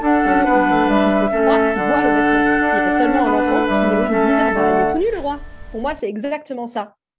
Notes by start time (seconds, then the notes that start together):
0.00 D4 A4 F#5
0.25 C#4
0.44 B3 B4
0.69 A3
0.87 G3 E5
1.30 A3 C#4 A4
1.74 D3 D4 F#5
2.59 D4
3.01 C#4
3.24 B3 B4
3.44 A3
3.67 G3 E5
4.09 A3 C#4 A4
4.52 D3 A3 F#5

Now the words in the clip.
euh, ils, font croire qu'ils voient le vêtement. Il y a seulement un enfant qui ose dire bah, il est tout nu le roi. Pour moi, c'est exactement ça,